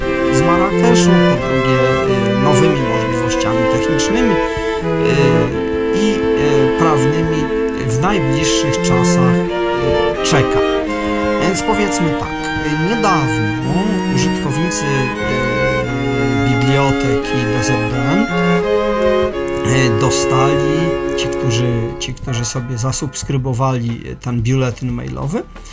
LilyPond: <<
  \new Staff \with { instrumentName = "violin" } { \time 4/4 \tempo 4 = 87 c''4. d''8 e''4 d''4 | c''2 b'8 a'8 b'4 | a'2.~ a'8. c''16~ | c''4.~ c''16 d''4 dis''4 f''16~ |
f''4.~ f''16 g''2 ais''16~ | ais''4 gis''4 fis''4 f''4~ | f''4 gis''4 f''4 dis''4 | cis''1 | }
  \new Staff \with { instrumentName = "violin" } { \time 4/4 g'4 a'8 b'8 c''4 b'4~ | b'4 a'2 gis'4 | e'2.~ e'8. a'16~ | a'4.~ a'16 ais'8 a'8 g'4 c''16~ |
c''8. ais'2.~ ais'16~ | ais'4 b'4 c''4 gis'4~ | gis'2~ gis'8 cis''8 c''4 | gis'1 | }
  \new Staff \with { instrumentName = "viola" } { \time 4/4 e'4 f'4 g'4. fis'8 | e'2.~ e'8 d'8 | c'2.~ c'8. e'16~ | e'8. f'2 dis'4~ dis'16~ |
dis'8. d'4 dis'2~ dis'16~ | dis'2. cis'4~ | cis'4 dis'4 cis'8 gis'4 fis'8 | f'1 | }
  \new Staff \with { instrumentName = "cello" } { \time 4/4 c'4 f4 c4 g4 | a8 b8 c'8 d'8 e'4 e4 | a1~ | a8. f4 ais4 c'8 ais8 gis16~ |
gis8. ais4 dis2 fis16~ | fis4 gis2 cis4 | cis'4 c'4 cis'8 f8 gis4 | cis1 | }
>>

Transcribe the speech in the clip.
y, z Marrakeszu, po drugie y, nowymi możliwościami technicznymi y, i y, prawnymi w najbliższych czasach y, czeka. Więc powiedzmy tak, niedawno użytkownicy y, biblioteki DZDN y, dostali, ci którzy, ci, którzy sobie zasubskrybowali ten biuletyn mailowy,